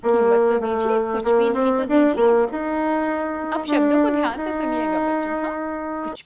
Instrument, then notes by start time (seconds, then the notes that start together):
bassoon
0.03 A#3
0.60 A3
1.23 A#3
1.54 C4
1.88 D4
2.15 A#3
2.51 D#4
3.67 D4
4.37 D#4